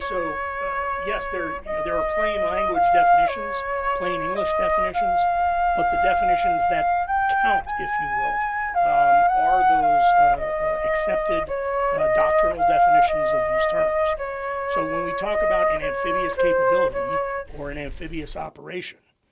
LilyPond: \new Staff \with { instrumentName = "flute" } { \time 4/4 \tempo 4 = 110 cis''2. dis''4~ | dis''4 f''4 cis''2 | dis''4 f''2.~ | f''4 g''4 gis''2 |
f''4 fis''4 f''4 dis''4~ | dis''4 cis''4 dis''4 f''4 | dis''2 cis''2 | dis''4 cis''4 c''4 cis''4 | }